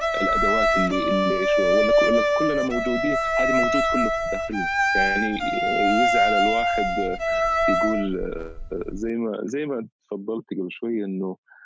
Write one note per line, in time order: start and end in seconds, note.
0.00 0.90 E5
0.90 2.69 D5
2.70 4.49 E5
4.52 5.39 G5
5.39 7.18 F5
7.18 8.08 E5